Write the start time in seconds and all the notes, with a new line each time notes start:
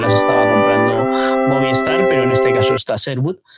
0.00 B3 D4 G4 D5
0.94 C4 E5
1.86 G4 C5